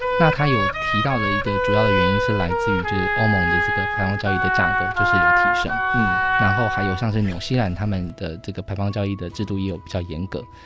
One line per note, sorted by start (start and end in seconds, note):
0.00 0.35 B4
0.37 0.73 C#5
0.73 1.08 D#5
1.09 1.44 C#5
1.45 2.48 B4
2.48 2.83 A#4
2.83 4.24 G#4
4.24 4.94 F#4
4.94 5.65 F4
5.68 7.09 F#4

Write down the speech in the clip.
那他有提到的一个主要的原因是来自于就是欧盟的这个排放交易的价格就是有提升，嗯，然后还有像是纽西兰他们的这个排放交易的制度也有比较严格，